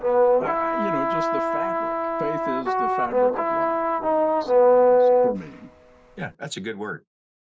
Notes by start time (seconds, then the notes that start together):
0.00 B3
0.46 E4
2.65 F#4
3.10 B3
3.37 E4
4.02 D#4
4.46 B3